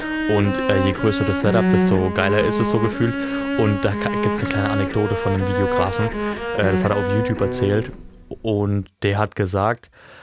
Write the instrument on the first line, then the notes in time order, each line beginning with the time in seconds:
cello
0.00 D#4
0.44 C4
0.97 C#4
1.44 F#3
1.97 G#3
2.92 C#4
3.91 G#3
4.40 C#4
4.91 A#3
5.39 B3
5.87 A#3
6.12 G#3
6.36 A#3
6.61 F#3
6.87 B3
7.38 B2